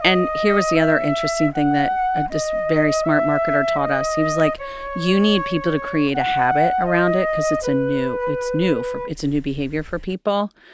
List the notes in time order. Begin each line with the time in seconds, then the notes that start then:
0.00 D#5
0.75 E5
1.52 F#5
2.30 D#5
3.03 E5
3.78 D#5
4.58 C#5
6.12 F#5
6.85 D#5
7.62 B4